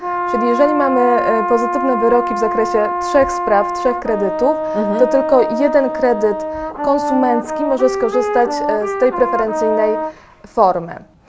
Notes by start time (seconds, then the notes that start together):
0.00 F4
4.04 D#4
6.77 D4
7.45 D#4
7.78 G4
8.12 G#4
8.46 D4
8.80 G4
9.12 F4
9.46 D#4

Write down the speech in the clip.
Czyli jeżeli mamy e, pozytywne wyroki w zakresie trzech spraw, trzech kredytów, Mhm. to tylko jeden kredyt konsumencki może skorzystać e, z tej preferencyjnej formy.